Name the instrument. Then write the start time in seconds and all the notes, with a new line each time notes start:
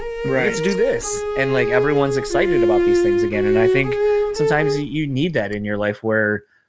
viola
0.00 A#4
1.03 G#4
2.30 F4
3.32 F#4
3.83 G#4
4.35 A4
4.57 G#4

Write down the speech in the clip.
We Right. get to do this. And like everyone's excited about these things again. And i think sometimes you need that in your life where